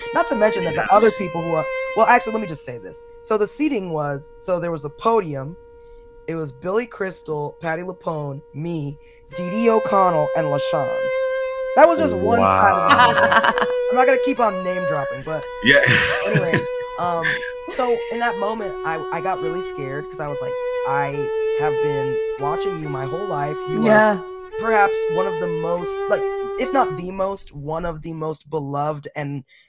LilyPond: \new Staff \with { instrumentName = "violin" } { \time 4/4 \tempo 4 = 71 ais'4 c''2 ais'4~ | ais'1~ | ais'2. c''4~ | c''2. cis''4 |
b'4 cis''4 b'2~ | b'4 ais'4 fis'2 | b'4 a'4. g'8 fis'4~ | fis'4 a'4. g'4 fis'8 | }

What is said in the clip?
Not to mention that the other people who are well, actually, let me just say this. So the seating was so there was a podium. It was Billy Crystal, Patti LuPone, me, Dee Dee O'Connell, and LaChanze. That was just one side of the Wow. podium. I'm not gonna keep on name dropping, but yeah. anyway, um, so in that moment, I I got really scared because I was like, I have been watching you my whole life. You are perhaps one of the most, like, if not the most, one of the most beloved and